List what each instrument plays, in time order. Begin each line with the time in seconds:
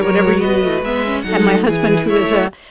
0.00 cello F#3, viola F#4, violin A#4 C#5
0.39 cello B3, violin B4 D#5
0.61 cello A3
0.81 cello G#3, viola B3, violin E5
1.05 viola C#4
1.21 cello F#3, viola D#4, violin A4 F#5
1.65 cello E3, viola E4, violin G#4 G#5
2.08 cello A3, violin C#5 E5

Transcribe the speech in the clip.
whatever you need." And my husband, who is a,